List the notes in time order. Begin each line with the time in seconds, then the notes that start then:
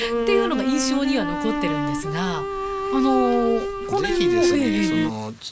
0.00 A#3
0.50 C4
1.02 D4
2.02 G4
4.07 F4
4.58 D#4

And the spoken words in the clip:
っていうのが印象には残ってるんですが。あのー、ぜひですね、ええ、その